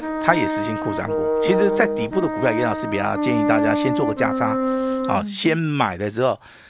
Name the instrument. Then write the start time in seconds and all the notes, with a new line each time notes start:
bassoon
0.00 D#4
1.05 D#3
2.10 D#4
3.13 D4
4.15 C4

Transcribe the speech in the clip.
它也实行库涨股。其实，在底部的股票，严老师比较建议大家先做个价差，啊，先买了之后